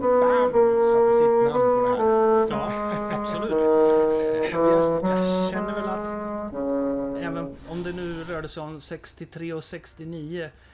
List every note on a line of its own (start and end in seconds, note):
0.00 0.50 B3
0.52 1.51 A#3
1.51 1.96 B3
1.96 2.46 A3
2.50 3.48 G#3
3.48 4.48 D#3
4.51 5.00 E3
5.00 5.50 F#3
5.52 6.50 G#3
6.50 7.50 C#3